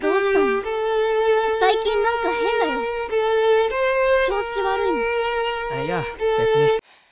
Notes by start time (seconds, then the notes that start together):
0.01 G4
0.64 A4
1.85 A#4
3.10 A4
3.70 C5
4.30 A#4
6.19 A4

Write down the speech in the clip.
どうしたの？最近なんか変だよ。調子悪いの。あいや別に。